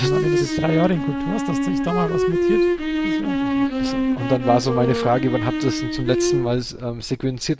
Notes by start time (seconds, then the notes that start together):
0.00 F#4
0.23 F4
0.44 D#4
0.95 C#4
1.88 G#4
2.08 F#4
2.31 F4
2.78 D#4
3.23 C#4
3.69 C4
4.18 C#4
4.40 C4
4.67 A#3
5.12 D#4
6.04 F4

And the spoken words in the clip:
ich meine, wenn du das drei Jahre in Kultur hast, dass sich da mal was mutiert, Das ist ja. Und dann war so meine Frage, wann habt ihr das denn zum letzten Mal ähm, sequenziert?